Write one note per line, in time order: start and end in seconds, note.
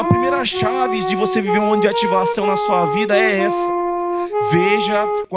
0.00 0.44 F4
0.51 1.44 F#4
1.44 1.89 G#4
1.89 2.36 A#4
2.38 3.08 G#4
3.08 3.32 F#4
3.33 4.29 F4
4.29 5.24 G#4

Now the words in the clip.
a primeira chave de você viver um ano de ativação na sua vida é essa. Veja com